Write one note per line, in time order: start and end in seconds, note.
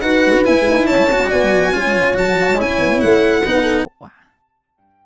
0.00 0.43 D#4
0.00 0.44 F#4
0.00 0.86 B4
0.00 0.43 F#5
0.44 1.08 E4
0.44 0.66 E4
0.44 0.86 G#5
0.70 0.89 D#4
0.86 1.31 C#4
0.86 1.28 C#5
0.86 1.29 A5
1.11 1.73 F#4
1.28 1.72 B3
1.28 1.71 D5
1.28 2.15 G#5
1.72 2.14 C#4
1.72 2.13 F4
1.72 3.42 C#5
2.13 2.59 F#3
2.13 2.56 F#4
2.13 2.60 A5
2.56 2.78 C#4
2.56 3.41 E4
2.56 3.00 G#5
2.78 3.00 B3
3.00 3.45 A3
3.00 3.85 F#5
3.43 3.85 B3
3.43 3.85 D#4
3.43 3.62 B4
3.62 3.83 A4